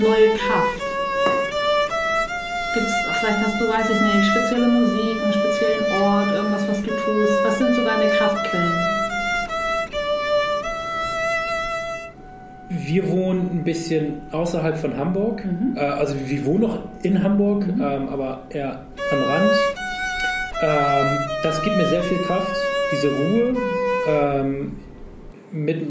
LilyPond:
\new Staff \with { instrumentName = "violin" } { \time 4/4 \tempo 4 = 79 a'8 b'8 cis''4 d''8 e''8 f''4~ | f''4 e''4 d''2~ | d''4 cis''4 d''4 e''4 | f''8 e''8 d''4 e''2 |
fis''1~ | fis''1~ | fis''4 cis''4 fis''4 e''4 | dis''4 cis''2 b'4 | }